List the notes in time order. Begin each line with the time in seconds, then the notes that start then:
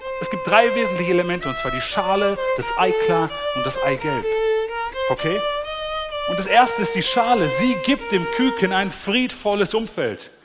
0.00 C5
1.40 E5
1.91 D5
2.35 C5
2.61 A#4
2.80 A4
3.29 D5
3.73 C5
3.99 A#4
4.22 A4
4.68 A#4
4.93 C5
5.17 D5
5.64 D#5
6.10 D5
6.44 A#4
7.04 C5
7.98 A#4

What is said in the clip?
Es gibt drei wesentliche Elemente, und zwar die Schale, das Eiklar und das Eigelb. Okay? Und das erste ist die Schale. Sie gibt dem Küken ein friedvolles Umfeld.